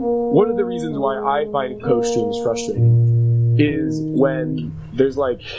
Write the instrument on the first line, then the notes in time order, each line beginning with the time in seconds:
tuba
0.00 A#3
0.91 G#3
1.83 A#3
2.76 A#2
3.67 D#3